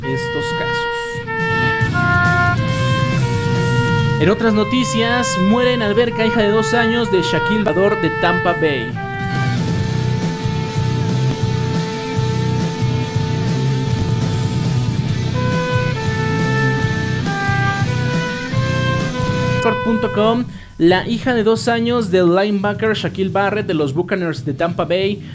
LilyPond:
\new Staff \with { instrumentName = "oboe" } { \time 4/4 \tempo 4 = 94 ais'2 a'4 f'4 | c''4 ais'2 c''4~ | c''4. ais'8 a'4 ais'4 | a'2 g'4 a'4~ |
a'1~ | a'1 | b'4 a'2 g'4 | b'4 c''4 b'2 | }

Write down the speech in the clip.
estos casos. En otras noticias, muere en alberca hija de dos años de Shaquille Bador de Tampa Bay. La hija de dos años del linebacker Shaquille Barrett de los Buccaneers de Tampa Bay